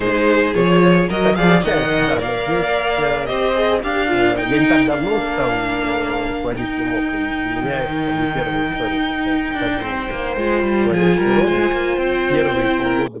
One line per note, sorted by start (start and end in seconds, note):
0.00 0.54 G#3
0.00 0.54 D#4
0.00 1.08 G#4
0.00 0.54 C5
0.54 1.09 F3
0.54 1.09 F4
0.54 1.09 C#5
1.08 1.37 F#3
1.08 1.35 F#4
1.08 1.35 A#4
1.08 1.35 D#5
1.35 1.62 F3
1.35 1.62 G#4
1.35 1.62 D5
1.35 1.62 F5
1.62 2.16 D#3
1.62 3.26 A#4
1.62 2.17 D#5
1.62 2.19 F#5
2.18 3.28 A#3
2.18 3.27 D5
2.18 3.25 F5
3.25 3.82 C4
3.25 3.54 G4
3.25 3.81 C5
3.25 3.80 D#5
3.54 3.81 G#4
3.81 4.37 D4
3.81 4.08 G4
3.81 9.79 A#4
3.81 4.37 F5
4.08 4.34 F4
4.34 4.89 D#4
4.34 4.88 D#4
4.34 4.90 G5
4.88 6.51 A#3
4.88 6.53 D4
4.88 6.53 F5
6.56 10.38 D#4
6.56 7.63 D#4
6.56 10.92 G5
7.63 8.72 D#3
8.73 9.54 D#4
9.54 9.81 D4
9.79 10.09 C4
9.79 10.88 C5
10.10 10.36 A#3
10.36 10.62 G#3
10.36 12.54 F4
10.62 10.90 G3
10.90 11.17 F3
10.90 11.17 G#4
10.90 11.98 G#5
11.17 11.43 G3
11.17 11.45 A#4
11.43 11.71 G#3
11.43 12.82 C5
11.72 11.97 A#3
11.97 13.06 C4
11.97 13.07 G5
12.54 13.08 E4
12.82 13.08 A#4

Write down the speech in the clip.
выпустить. Вот так получается, да, но здесь э, э, я не так давно стал э, руководителем ОКО, и для меня это там не первая история, когда я прихожу на руководящую роль, и первые полгода,